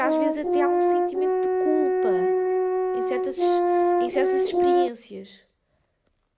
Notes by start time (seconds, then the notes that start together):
0.00 D#4
0.43 F4
1.13 F#4
3.36 F4
4.13 F#4
4.52 F4